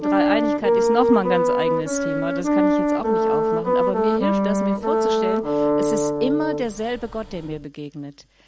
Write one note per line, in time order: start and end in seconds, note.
0.00 0.60 D4
0.62 1.22 A#3
1.22 1.82 B3
1.84 2.43 C#4
2.43 3.02 D4
3.02 3.62 A3
3.63 3.92 B3
3.92 4.19 A3
4.19 4.79 G3
4.81 5.41 A3
5.42 6.62 D3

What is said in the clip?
Dreieinigkeit ist nochmal ein ganz eigenes Thema. Das kann ich jetzt auch nicht aufmachen. Aber mir hilft das, mir vorzustellen, es ist immer derselbe Gott, der mir begegnet.